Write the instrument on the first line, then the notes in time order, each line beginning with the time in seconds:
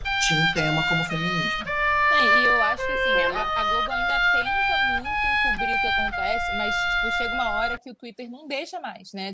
oboe
0.04 G5
0.55 F5
1.09 D#5
1.65 D5
2.78 C5
3.34 D#5
3.89 F5
4.44 G5
5.04 G#5
5.57 G5
6.12 F5